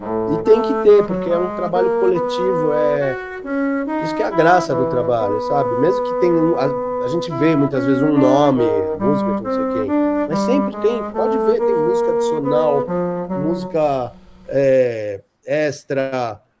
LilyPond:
\new Staff \with { instrumentName = "bassoon" } { \time 4/4 \tempo 4 = 140 a,4 a4 gis8 fis8 gis4 | ais4 b2 fis'4 | cis'4 dis'4 e'4 e4 | b1~ |
b4 e'4 cis'4 d'4 | dis4 g4 c'4 d'4 | g4 gis4 a4 ais4~ | ais4 b4 f4 fis4 | }